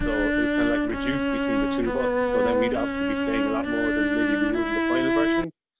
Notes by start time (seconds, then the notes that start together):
0.00 D4
0.93 C#4
1.85 B3
2.74 C#4
3.64 D4
4.54 E4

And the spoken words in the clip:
So it was kind of like reduced between the two of us. So then we'd obviously be playing a lot more than maybe we would in the final version.